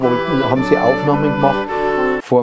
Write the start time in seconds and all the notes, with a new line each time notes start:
0.01 E3 E4 G4 B4
0.54 F#3 D4 A4 D5
1.10 G3 B4
1.39 G4
1.67 D3 F#4 A4
1.94 C4